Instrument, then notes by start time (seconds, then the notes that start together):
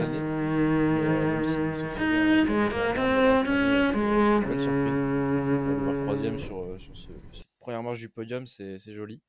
cello
0.00 D#3
1.97 D#4
2.47 G#3
2.70 A#3
2.96 C4
3.45 C#4
3.93 G#3
4.44 C#3